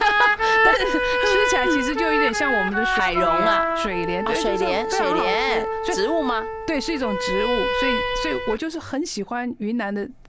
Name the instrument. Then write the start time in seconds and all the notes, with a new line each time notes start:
oboe
0.00 G#4
0.38 A4
0.79 B4
1.95 A4
2.32 G#4
2.72 F#4
3.14 E4
3.89 A4
7.01 B4